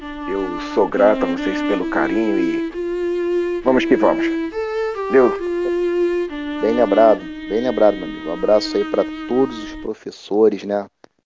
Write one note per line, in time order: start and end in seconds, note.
0.00 0.90 D4
0.93 1.37 C4
1.37 1.80 D4
1.80 2.70 E4
2.73 3.62 F4
3.63 4.52 E4
4.52 4.94 A4
4.94 5.39 G4
5.39 6.28 F4
6.28 7.18 D4
7.18 9.87 D#4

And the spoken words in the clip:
eu sou grato a vocês pelo carinho e vamos que vamos. Valeu. Bem lembrado, bem lembrado, meu amigo. Um abraço aí para todos os professores, né?